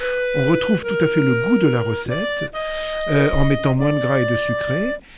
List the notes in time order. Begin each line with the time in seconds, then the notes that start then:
0.00 B4
0.82 A#4
2.08 D5
2.52 D#5
3.78 D5